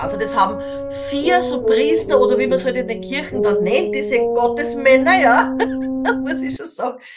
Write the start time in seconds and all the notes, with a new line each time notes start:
0.01 C#4
1.23 B3
1.61 A3
2.07 G#3
2.47 F#3
3.33 G#3
4.14 A#3
4.89 C4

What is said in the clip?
Also das haben vier so Priester oder wie man es halt in den Kirchen dann nennt, diese Gottesmänner, ja, muss ich schon sagen.